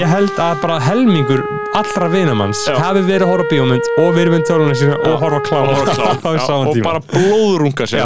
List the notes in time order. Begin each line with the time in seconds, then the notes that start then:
0.00 G4
1.05 G#4
3.11 A#4
5.18 G#4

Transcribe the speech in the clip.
ég held að bara helmingur allra vinamanns hafi verið að horfa á bíómynd og verið með tölunum sína og horfa á klám, og, bara blóðrunga Já.